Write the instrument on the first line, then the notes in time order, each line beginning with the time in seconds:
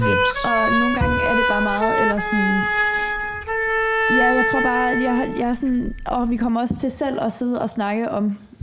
oboe
0.00 B4
0.34 C#5
1.00 B4
1.80 A4
2.16 G#4
3.46 A4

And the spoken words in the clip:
Jeps. Og nogle gange er det bare meget, eller sådan... Ja, jeg tror bare, at jeg, jeg er sådan... Og vi kommer også til selv at sidde og snakke om